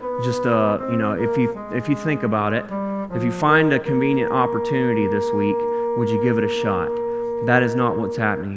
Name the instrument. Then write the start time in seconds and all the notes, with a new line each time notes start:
bassoon
0.00 B3
0.77 C4
1.17 A#3
1.53 G#3
2.69 G3
3.08 F3
3.45 D#3
3.83 A#3